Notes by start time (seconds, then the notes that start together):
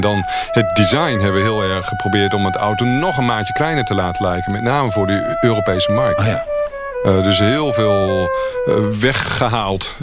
0.00 G#5
0.20 F#5
0.47 E5
0.91 C#5
1.82 F#5
4.85 E5
5.75 D5
6.22 E5
6.46 D5
6.70 C#5
6.92 B4
7.14 E5
7.61 D5
8.06 C5
8.51 B4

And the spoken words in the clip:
dan het design hebben we heel erg geprobeerd om het auto nog een maatje kleiner te laten lijken. Met name voor de Europese markt. Oh ja. Dus heel veel eh, weggehaald.